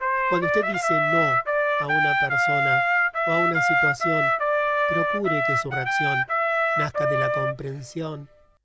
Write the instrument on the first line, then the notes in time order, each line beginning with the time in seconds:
trumpet
0.00 C5
0.41 D5
0.62 E5
0.73 F5
0.82 E5
1.46 D5
1.88 G5
2.29 F5
3.14 E5
3.54 F5
4.00 E5
4.39 D5
5.24 E5
5.70 F#5
5.85 G5
6.28 E5
6.94 D5